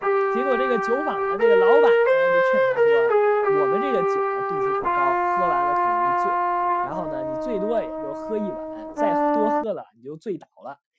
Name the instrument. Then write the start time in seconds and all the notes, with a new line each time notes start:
trombone
0.02 G4
1.39 A#4
2.06 C5
2.76 A#4
3.09 G#4
3.44 G4
4.84 F4
6.89 D#4
8.95 D4